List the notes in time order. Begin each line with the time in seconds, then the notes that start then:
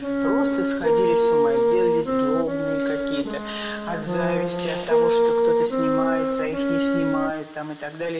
0.00 C#4
0.83 A#3
2.04 C4
2.45 C#4
3.24 G#3
4.05 F3
4.88 A#3
5.69 C4
6.51 C#4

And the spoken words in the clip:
Просто сходили с ума и делались злобные какие-то от зависти, от того, что кто-то снимается, а их не снимают, там, и так далее,